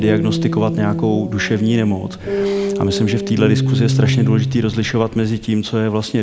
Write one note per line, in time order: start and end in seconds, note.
0.00 1.09 E3
1.09 2.20 F#3
2.25 3.35 G3
3.35 4.46 C3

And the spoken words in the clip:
diagnostikovat nějakou duševní nemoc. A myslím, že v této diskuzi je strašně důležité rozlišovat mezi tím, co je vlastně